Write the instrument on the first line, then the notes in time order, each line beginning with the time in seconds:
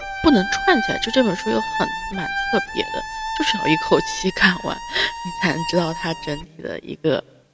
violin
0.00 G5
1.05 A5
2.13 G5
2.67 A5
4.28 A#5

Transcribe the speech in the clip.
不能串起来，就这本书又很蛮特别的，就是要一口气看完，你才能知道它整体的一个